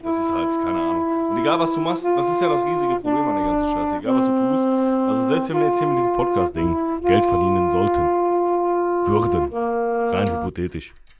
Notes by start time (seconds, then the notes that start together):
0.00 E4
1.99 F4
3.00 D4
4.02 C4
5.50 F4
6.51 E4
6.99 F4
9.48 A#3